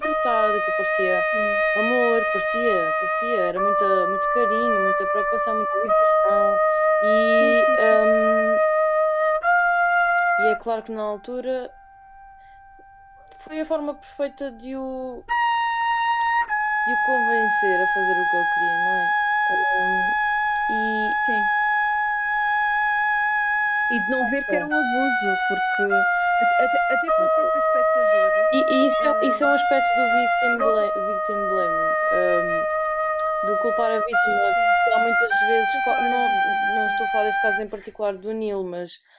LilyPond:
\new Staff \with { instrumentName = "trumpet" } { \time 4/4 \tempo 4 = 51 dis''2. d''4~ | d''4 dis''2. | f''4 g''2.~ | g''4 ais''4 gis''2~ |
gis''1~ | gis''4 fis''4 f''4 dis''4~ | dis''4 f''4 dis''2~ | dis''4 f''4 g''2 | }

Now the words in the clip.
tratado, aquilo parecia Sim. amor, parecia, parecia, era muita, muito carinho, muita preocupação, muita diversão e, um, e é claro que na altura foi a forma perfeita de o, de o convencer a fazer o que ele queria, não é? Um, e Sim. E de não ver que era um abuso, porque até, até para o próprio espectador. E, e isso, é, uh, isso é um aspecto do victim, bla victim blaming. Um, do culpar a vítima, sim. que há muitas vezes, não, vítima, não estou a falar deste caso em particular do Neil, mas